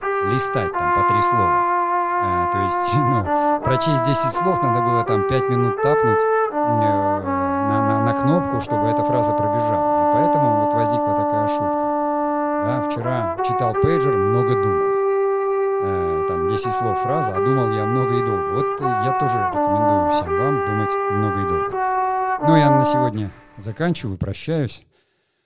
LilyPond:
\new Staff \with { instrumentName = "trombone" } { \time 4/4 \tempo 4 = 83 g'4 f'2.~ | f'8 d'8 e'4 f'4 g'4 | a'4 d'4 cis'2 | d'1~ |
d'2 e'8 fis'8 g'4~ | g'2. fis'4 | g'2 fis'4 d'4 | g'2 fis'4 d'4 | }